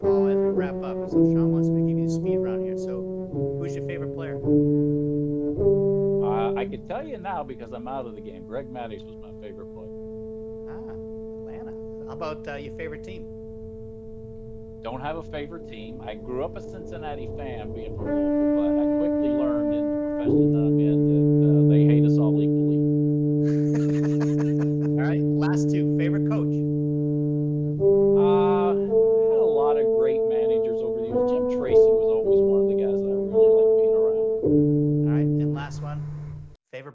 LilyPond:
\new Staff \with { instrumentName = "tuba" } { \time 4/4 \tempo 4 = 54 g8 fis8 e4 fis4 cis4 | d4 g4 a2~ | a1~ | a1~ |
a16 d'2 d4.~ d16~ | d1~ | d4 g4 a2 | b8 a8 g4 a4 d4 | }